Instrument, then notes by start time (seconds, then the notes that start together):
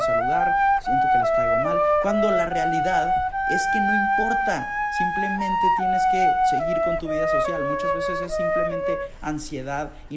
flute
0.00 E5
0.20 F#5
0.39 G5
0.84 F#5
1.22 E5
1.63 D5
2.06 E5
2.48 F#5
3.31 G5
4.54 G#5
5.37 A#5
5.78 F#5
6.59 E5
7.05 D#5
7.44 C#5
8.28 D#5
8.69 C#5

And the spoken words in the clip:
saludar, siento que les caigo mal, cuando la realidad es que no importa, simplemente tienes que seguir con tu vida social. Muchas veces es simplemente ansiedad y